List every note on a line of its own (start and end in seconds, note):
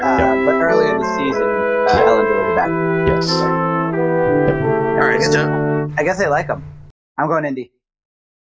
0.00 0.67 C4
0.00 0.64 E4
0.00 0.66 G4
0.00 0.66 E5
0.64 1.29 F#3
0.64 1.29 A3
0.64 1.31 A4
0.64 1.00 D5
1.01 1.34 C5
1.29 1.94 G#3
1.29 3.26 E4
1.29 2.29 B4
1.29 1.96 B4
1.96 2.61 A3
1.96 2.61 C5
2.29 2.61 A4
2.61 4.24 E3
2.61 3.28 G4
2.61 3.26 B4
3.26 3.91 C4
3.26 3.57 F#4
3.26 3.92 A4
3.57 5.20 E4
3.92 4.59 B3
3.92 5.22 G4
4.26 4.59 D3
4.59 5.22 C#3
4.59 5.89 A3
5.22 5.87 D3
5.22 5.90 D4
5.22 5.89 F#4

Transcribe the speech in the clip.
uh, Yeah. but earlier this season, uh, Yeah. Ehlinger was the back. Yes. Yep. All right. I guess, So, I guess they like him. I'm going Indy.